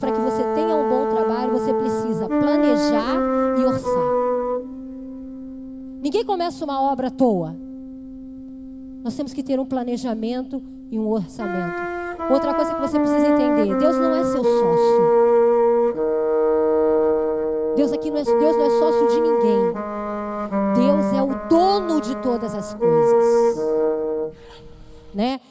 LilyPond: \new Staff \with { instrumentName = "bassoon" } { \time 4/4 \tempo 4 = 79 a2. d'4 | c'4 b4 c'2~ | c'1~ | c'2. f'4 |
e'4 d'4 c'4 ais4~ | ais4 dis2. | ais2 gis4 g4 | gis2 ais4 dis4 | }